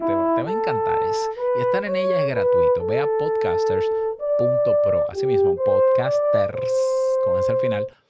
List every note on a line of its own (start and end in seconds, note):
0.00 0.45 E4
0.45 1.36 A4
1.36 1.83 B4
1.85 2.32 C#5
2.32 2.79 B4
2.79 4.18 A4
4.19 5.12 D5
5.13 5.56 G4
5.56 6.03 C5
6.03 6.49 D5
6.52 7.92 C5